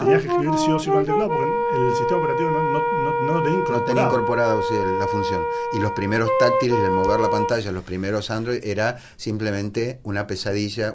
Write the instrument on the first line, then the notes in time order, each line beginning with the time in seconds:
saxophone
0.00 G4
0.22 F4
0.43 D#4
0.83 G4
1.04 G#4
1.26 A#4
6.24 C5
6.68 A#4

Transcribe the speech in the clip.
tenías que escribir sí o sí con el teclado porque el sistema operativo no, no, no, no lo tenía No incorporado. tenía incorporado sí, la función. Y los primeros táctiles, el mover la pantalla, los primeros Android, era simplemente una pesadilla,